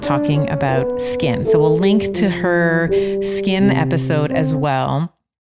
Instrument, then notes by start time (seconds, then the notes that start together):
tuba
0.02 D4
0.33 C#4
0.71 B3
1.44 A3
1.79 G3
2.14 F3
2.88 G3
3.59 C3
4.28 C4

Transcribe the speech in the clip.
talking about skin. So we'll link to her skin episode as well